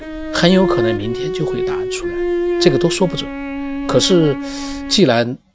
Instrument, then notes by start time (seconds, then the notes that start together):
viola
0.00 D#4
0.49 F4
1.01 F#4
2.01 F4
2.99 C#4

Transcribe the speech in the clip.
很有可能明天就会有答案出来，这个都说不准。可是，既然